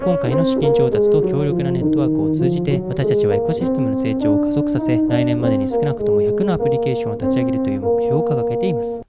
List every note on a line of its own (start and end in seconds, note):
0.00 0.29 C#4
0.30 0.60 C4
0.62 0.90 A#3
0.90 1.20 G#3
1.22 1.50 F#3
1.50 1.80 F3
1.80 2.38 D#3
2.38 2.68 F3
2.69 2.99 F#3
3.01 3.29 G#3
3.29 3.59 A#3
3.60 4.20 C4
4.20 4.78 D4
4.78 5.08 D#4
5.09 5.39 D4
5.42 5.70 C4
5.70 5.98 A#3
5.98 6.58 G#3
6.59 7.19 A#3
7.21 7.81 C4
7.82 9.02 A#3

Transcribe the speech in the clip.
今回の資金調達と強力なネットワークを通じて私たちはエコシステムの成長を加速させ来年までに少なくとも100のアプリケーションを立ち上げるという目標を掲げています。